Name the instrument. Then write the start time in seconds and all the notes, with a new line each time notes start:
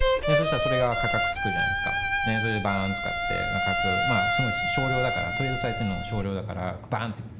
violin
0.00 C5
0.22 D5
0.43 D#5
0.91 F5
1.35 G5
2.66 F5